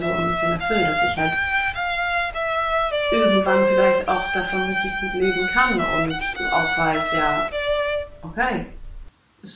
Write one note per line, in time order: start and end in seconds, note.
0.00 0.58 E5
0.59 1.16 F5
1.16 1.74 G5
1.74 2.32 F5
2.34 2.91 E5
2.91 3.45 D5
3.45 4.03 C5
4.06 5.21 G5
5.21 5.78 F#5
5.78 6.07 E5
6.09 6.20 F#5
6.20 6.34 G5
6.35 6.93 F#5
6.93 7.51 E5
7.51 8.09 D5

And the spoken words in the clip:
so ein bisschen erfülle, dass ich halt irgendwann vielleicht auch davon richtig gut leben kann und auch weiß, ja, okay, ist